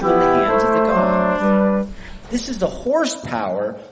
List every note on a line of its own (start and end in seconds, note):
0.00 0.45 E3
0.00 0.47 B3
0.00 0.93 E4
0.00 0.47 G4
0.45 0.92 A3
0.45 1.40 A3
0.45 1.41 C5
0.93 1.38 F#3
0.93 1.86 D4
1.38 1.85 G3
1.38 1.87 G3
1.38 1.87 B4